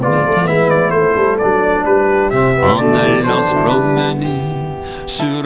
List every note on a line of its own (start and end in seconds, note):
0.00 0.23 B3
0.00 0.48 F4
0.00 0.25 G#4
0.00 0.47 D5
0.25 0.47 A3
0.25 0.46 A4
0.46 0.91 G#3
0.46 1.40 E4
0.46 0.91 B4
0.46 0.69 E5
0.69 0.90 D5
0.90 1.15 A3
0.90 1.83 A4
0.90 1.36 C5
1.16 1.39 G3
1.38 1.85 F#3
1.38 2.32 D4
1.38 1.84 D5
1.85 2.31 G3
1.85 2.77 G4
1.85 2.30 B4
2.30 2.78 C3
2.30 2.55 C4
2.30 2.76 E5
2.55 2.78 B3
2.77 3.01 D3
2.77 3.25 A3
2.77 3.00 F#4
2.77 3.23 D5
3.00 3.26 E3
3.00 3.23 G4
3.23 3.47 F#3
3.23 4.17 D4
3.23 3.47 A4
3.23 3.68 C5
3.47 3.70 D3
3.47 3.70 F#4
3.68 4.17 G3
3.68 4.16 G4
3.68 4.14 B4